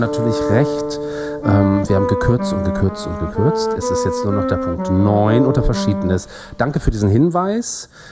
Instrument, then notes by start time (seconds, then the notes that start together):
bassoon
0.00 D3
1.40 D4
1.86 B3
2.37 G3
2.85 G#3
3.33 A3
3.79 B3
4.28 C4
4.76 F#3
5.23 D3
5.71 G3